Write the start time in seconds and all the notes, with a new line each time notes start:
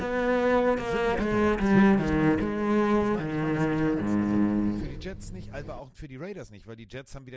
0.00 B3
0.77 A#3
1.18 G#3
1.59 G3
1.98 D#3
2.40 G#3
3.18 D#3
3.99 G#2